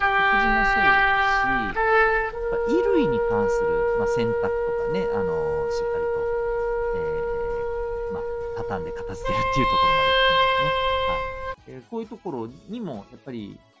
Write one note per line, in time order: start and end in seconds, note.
0.00 1.73 G4
1.75 2.32 A4
2.32 9.24 A#4
9.24 11.54 C5